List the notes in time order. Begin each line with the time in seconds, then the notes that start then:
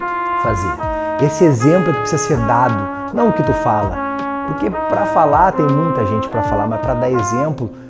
0.00 F4
0.78 D#4
1.60 G#4
2.35 C#4
3.17 D#4
3.92 C#4
4.72 D#4
5.51 C4
6.31 D4
6.70 D#4
7.13 F4